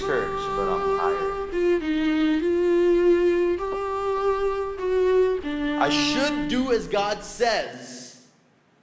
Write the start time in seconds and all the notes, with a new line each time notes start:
0.00 G4
1.52 F4
1.81 D#4
2.41 F4
3.58 G4
4.78 F#4
5.43 D4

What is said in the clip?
church, but I'm tired. I should do as God says,